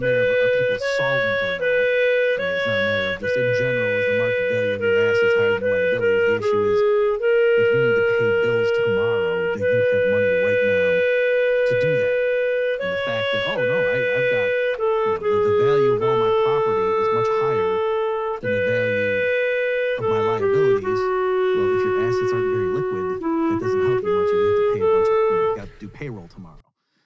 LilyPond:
\new Staff \with { instrumentName = "clarinet" } { \time 4/4 \tempo 4 = 75 b'4 cis''4 b'4 cis''4 | b'2 ais'4 b'8 ais'8 | gis'4 ais'2. | b'1 |
cis''4 b'4. a'8 gis'4 | a'2. b'4~ | b'4 a'8 g'8 fis'2~ | fis'4 e'8 fis'8 gis'4 a'4 | }